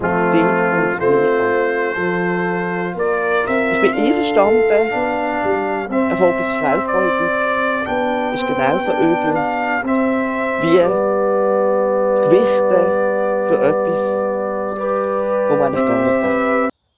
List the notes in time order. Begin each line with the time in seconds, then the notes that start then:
0.00 F3 A3 C4 F4
0.97 A3 C4 F4 C5
1.93 F3 F4 A4
2.94 A#3 A#4 D5
3.47 C4 E5
3.93 D4 A4 F5
4.45 A3
4.90 B3 D4 G4
5.43 G3
5.89 C4 E5
6.87 D5
7.84 B3 D4 G5
8.37 C4
8.84 D4
9.34 F5
9.83 C4 E5
10.81 G3 B3 D5
14.76 G4 B4
15.72 C4 C5 E5
16.22 B4